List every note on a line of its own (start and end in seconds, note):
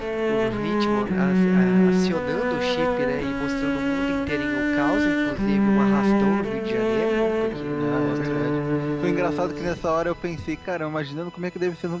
0.00 0.52 A3
0.52 1.05 G#3
1.09 2.11 F#3
2.11 3.19 B3
3.21 4.28 C#4
4.28 5.35 D4
5.37 6.44 G3
6.44 7.51 A3
7.53 9.67 D3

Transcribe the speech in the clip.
o Richmond acionando o chip, né? E mostrando o mundo inteiro em o caos, inclusive um arrastão no Rio de Janeiro, né? Porque Não, é mostra- verdade. Foi engraçado que nessa hora eu pensei, cara, imaginando como é que deve ser, no-